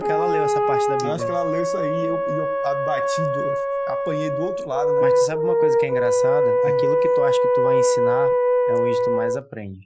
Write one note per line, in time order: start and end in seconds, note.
0.00 1.17 G#4
1.18 4.71 C#5
4.71 5.30 B4
5.31 5.88 A#4
5.88 9.41 B4